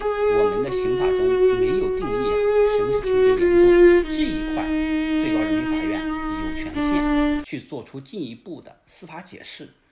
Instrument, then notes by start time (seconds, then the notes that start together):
viola
0.00 G#4
0.67 F#4
2.01 G#4
3.03 F#4
3.37 F4
4.04 D#4
6.74 D4